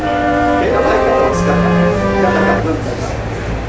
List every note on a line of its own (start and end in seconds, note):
0.00 0.67 B3
0.00 0.66 D4
0.00 0.66 D5
0.00 0.65 F5
0.66 1.32 C4
0.66 1.32 G4
0.66 1.97 C5
0.66 1.30 D#5
1.30 1.93 F3
1.30 1.98 G#4
1.30 2.60 D5
1.93 2.59 G3
1.93 2.25 G4
1.93 2.60 B4
2.25 2.58 F4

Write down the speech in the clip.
كيف هاي كتب اسكتها كتب كتب.